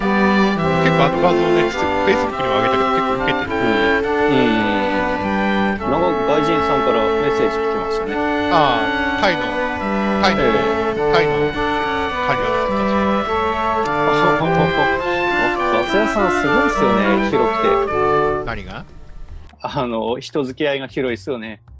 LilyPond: <<
  \new Staff \with { instrumentName = "oboe" } { \time 4/4 \tempo 4 = 104 d''4 e''4 f''2 | e''4. f''8 g''4 fis''4~ | fis''4 g''4 e''2~ | e''2 fis''2~ |
fis''4 e''2 fis''4~ | fis''2 e''2 | f''4 g''4 a''4 g''4 | f''4 e''8 f''16 g''16 e''4 d''4 | }
  \new Staff \with { instrumentName = "viola" } { \time 4/4 g'2 f'4 g'4~ | g'2 a'2 | b'2 a'2~ | a'1 |
b'2 a'2 | d''2. cis''4 | d''4 c''4. f''8 d''8 e''8~ | e''8 d''4 cis''16 b'16 cis''4 a'4 | }
  \new Staff \with { instrumentName = "saxophone" } { \time 4/4 b4 c'2 d'4 | c'4. d'8 e'4 d'4~ | d'2 cis'2~ | cis'2 d'2~ |
d'2 cis'4 d'4 | a'4 b'2 a'4~ | a'4 g'4 f'4. e'8 | f'8 a'8 ais'8 e'8 a'8 g'8 fis'4 | }
  \new Staff \with { instrumentName = "cello" } { \time 4/4 g4 e4 a4 b4 | c'2 cis'4 d'4 | b4 g4 a2~ | a2 d'4 cis'4 |
b4 g4 a4 d4 | d'8 cis'8 b8 a8 g4 a4 | d4 e8 e'8 f'8 d'8 b8 cis'8 | d'4 g4 a4 d4 | }
>>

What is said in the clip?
結構あの画像ね、ツイ Facebook にも上げたけど結構受けてる。うん。うん。なんか外人さんからメッセージ来てましたね。ああ、タイの、タイの、えタイの官僚の人たちからね。ガガス屋さんすごいっすよね。広くて。何が？あの、人付き合いが広いっすよね。